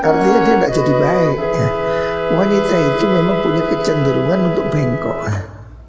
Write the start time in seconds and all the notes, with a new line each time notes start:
0.00 A#3 C#4 C#5 F#5
0.67 B3 F#4 B4 D#5
1.36 E3 G#4 E5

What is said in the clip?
Artinya dia tidak jadi baik. Ya. Wanita itu memang punya kecenderungan untuk bengkok.